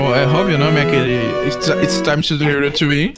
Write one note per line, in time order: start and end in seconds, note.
0.00 0.53 B3
0.00 1.59 B3
0.00 0.55 F#4
0.00 0.53 D#5
0.53 1.10 E3
0.53 1.08 G#4
0.53 1.05 E5
1.07 1.61 B2
1.07 1.87 F#4
1.07 1.59 D5
1.59 2.14 F#3
1.59 2.12 A#3
1.59 2.12 C#5
1.89 2.15 E4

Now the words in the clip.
É Robin o nome? Aquele. It's, it's time to deliver to me.